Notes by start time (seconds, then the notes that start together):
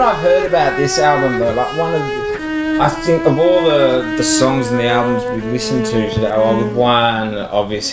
0.00 G#4
0.48 F#4
1.42 G#4
2.37 D#4
2.84 E4
3.99 D#4
4.45 B3
5.39 A3
6.33 G#3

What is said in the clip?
I've heard about this album, though, like one of, I think of all the the songs and the albums we listened to today, well, with one obvious